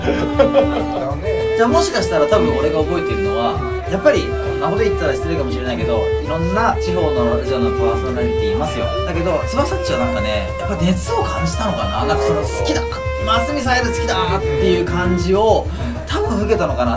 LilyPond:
\new Staff \with { instrumentName = "violin" } { \time 4/4 \tempo 4 = 125 d'2~ d'8 a'4 g'8 | a'2 g'4. fis'8 | g'1 | a'4 b'4 a'4. g'8~ |
g'4 a'4 d''4 c''4~ | c''2. cis''4 | dis''4 gis'4 ais'4 c''4~ | c''8 ais'4 a'16 g'16 a'4 f'4 | }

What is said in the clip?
だねじゃあもしかしたら多分俺が覚えているのはやっぱりこんなこと言ったら失礼かもしれないけどいろんな地方のラジオのパーソナリティいますよ。だけど翼っちはなんかねやっぱ熱を感じたのかな。なんかその好きだますみさエル好きだっていう感じを多分受けたのかな。